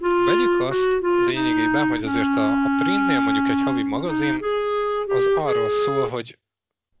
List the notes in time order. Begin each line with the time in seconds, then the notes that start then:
0.00 F4
0.67 F#4
1.01 F4
1.32 D#4
2.03 C#4
4.04 D#4
4.39 G#4
5.06 G4
5.43 G#4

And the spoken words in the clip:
vegyük azt lényegében, hogy azért a, a printnél mondjuk egy havi magazin az arról szól, hogy